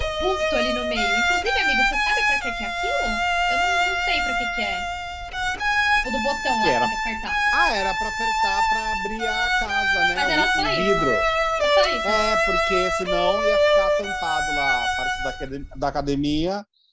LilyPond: \new Staff \with { instrumentName = "violin" } { \time 4/4 \tempo 4 = 124 dis''2 f''4 g''4 | gis''4 f''2.~ | f''2. fis''8 gis''8~ | gis''8 a''2~ a''8 gis''4 |
a''2. fis''4 | g''4 fis''4 e''2 | d''8 e''2~ e''8 d''4~ | d''4 fis''2. | }